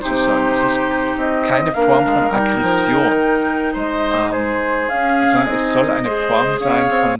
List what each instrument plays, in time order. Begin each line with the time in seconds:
0.00 bassoon C3, clarinet D#4, oboe G4, flute C5
1.16 bassoon C4, flute D#5
1.74 bassoon A#3, clarinet D4, oboe A#4, flute F5
2.06 bassoon G#3
2.30 bassoon G3, clarinet D#4, flute G5
2.62 bassoon F3
2.89 bassoon D#3
3.73 bassoon G#3, oboe C5, flute D#5
4.31 oboe G#4, flute C5
4.89 clarinet C#4, bassoon C#4, flute F5
5.43 bassoon C4, clarinet D#4, flute D#5
6.03 bassoon G#3, clarinet G#4, oboe C5
6.59 bassoon C#4, oboe C#5, flute F5
6.89 bassoon C4